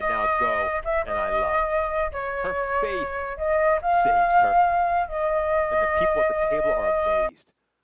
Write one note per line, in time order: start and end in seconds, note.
0.00 0.82 D#5
0.84 1.05 E5
1.06 2.11 D#5
2.12 3.37 C#5
3.37 3.79 D#5
3.81 5.08 F5
5.08 7.29 D#5